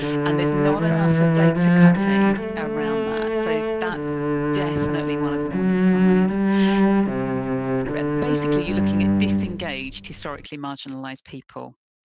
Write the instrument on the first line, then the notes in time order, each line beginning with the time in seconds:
cello
0.00 D3
0.78 E3
1.55 F3
1.96 G3
2.36 A3
3.92 D3
5.53 F#3
6.28 G3
7.06 C3
7.88 D3
8.66 G2